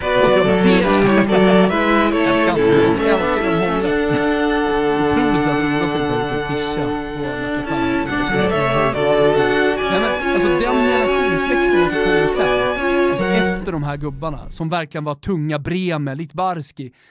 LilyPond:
<<
  \new Staff \with { instrumentName = "violin" } { \time 4/4 \tempo 4 = 141 d''4. cis''8 b'8 cis''8 d''4 | e''4 cis''4 a'4 e''4~ | e''4 fis''2.~ | fis''1~ |
fis''2 a''4 fis''4 | e''4 d''4 fis''4 gis''4~ | gis''4 a''4 gis''2 | fis''4 gis''2 fis''4 | }
  \new Staff \with { instrumentName = "violin" } { \time 4/4 b'4 a'4 g'4 a'4 | b'4 a'4 e'4 a'4~ | a'1~ | a'1~ |
a'2.~ a'8 d''8 | cis''4 a'2 d''4 | cis''2.~ cis''8 b'8 | a'4 d''4 cis''2 | }
  \new Staff \with { instrumentName = "viola" } { \time 4/4 fis'4. e'8 d'8 e'8 fis'4 | e'2 cis'4. d'8 | e'8 cis'8 d'2.~ | d'1~ |
d'2 e'4 d'8 a'8~ | a'8 g'8 fis'2. | f'4 fis'2 f'4 | fis'2 f'4 ais'4 | }
  \new Staff \with { instrumentName = "cello" } { \time 4/4 b4 fis4 g4 fis4 | gis4 a4 a,4 a8 b8 | cis'8 a8 d'2 d4~ | d1~ |
d4 d'4 cis'4 d'8 fis8 | a4 d4 d'4 cis'8 b8 | cis'8 b8 a8 b8 cis'4. d'8~ | d'4 b4 cis'4 fis4 | }
>>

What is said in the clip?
Vad tycker du om Effenberg? Älskar hans fru. Jag älskar de hånglar. Otroligt att Olof inte har gjort en tischa på Nakata. Men det ska vi göra. Med hångel. Ja det ska vi göra. Nej men alltså den generationsväxlingen som kommer sen, alltså efter de här gubbarna, som verkligen var tunga Bremer, Litbarski,